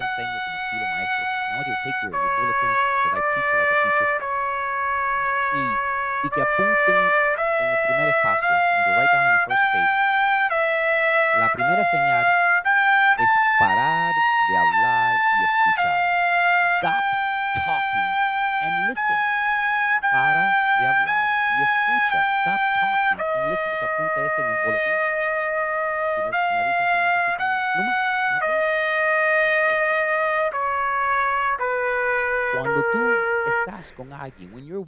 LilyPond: \new Staff \with { instrumentName = "trumpet" } { \time 4/4 \tempo 4 = 57 fis''2 cis''4 d''4 | cis''2 d''4 e''4 | f''4 g''4 e''4 f''4 | g''8 a''8 ais''4 a''4 f''4 |
g''2 gis''4 g''4 | gis''4 g''4 dis''2~ | dis''4 f''4 fis''4 dis''4~ | dis''4 cis''4 b'4 ais'4 | }